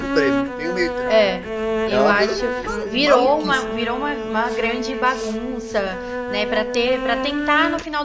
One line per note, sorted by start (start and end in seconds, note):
0.00 0.46 C#4
0.46 1.42 B3
1.44 1.91 A3
1.91 2.15 G#3
2.18 2.38 A3
2.38 2.62 B3
2.66 2.86 G#3
2.86 5.86 A3
5.90 6.85 B3
6.85 7.29 C4
7.29 7.77 D4